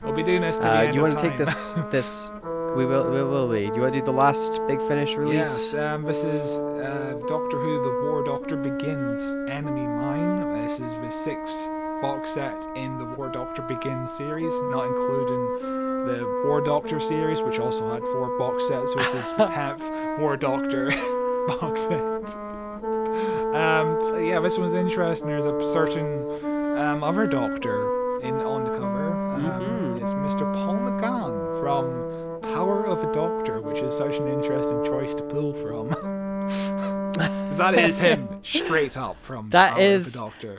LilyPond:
\new Staff \with { instrumentName = "bassoon" } { \time 4/4 \tempo 4 = 50 a4 gis4 e4 a4~ | a4 d4 b4 cis'4 | d'4 dis'2 e'4 | b4 c'8 b8 a4 b4 |
e'8 dis'8 cis'8 b8 a8 gis8 a4~ | a4 d4 d'8 cis'8 b8 a8 | g8 fis8 g4 e4 a4 | d2 g2 | }